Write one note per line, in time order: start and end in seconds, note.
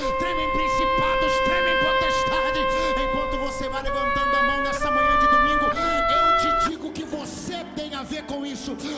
0.00 3.81 C5
3.85 4.79 C#5
4.79 5.74 D5
5.74 6.69 E5